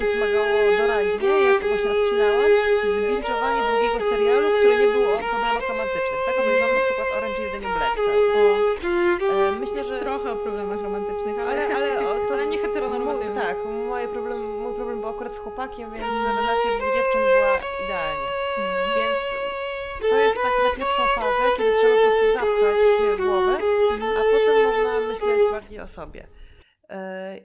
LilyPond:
\new Staff \with { instrumentName = "violin" } { \time 4/4 \tempo 4 = 75 gis'4. g'8 gis'2 | ais'4 gis'4. ais'8 c''4~ | c''4. ais'8 gis'4 f'8 g'8 | gis'1~ |
gis'1 | ais'4 c''4 cis''2~ | cis''4 a'8 b'8 cis''8 b'8 a'4 | gis'4 fis'8 gis'8 a'4. gis'8 | }